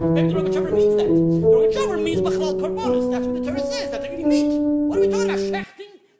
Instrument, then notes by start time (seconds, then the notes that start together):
tuba
0.00 E3
0.32 F#3
0.70 G#3
1.07 E3
1.41 A3
1.73 G#3
2.13 F#3
2.83 B3
3.52 C#4
4.22 D4
4.93 G3